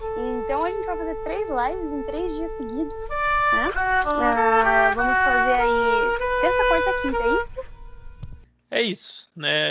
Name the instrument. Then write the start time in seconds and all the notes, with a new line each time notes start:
oboe
0.00 A4
3.09 D5
3.74 F#4
4.04 D4
4.35 A4
4.64 G4
4.97 F#4
5.58 A#4
6.19 B4
7.12 A#4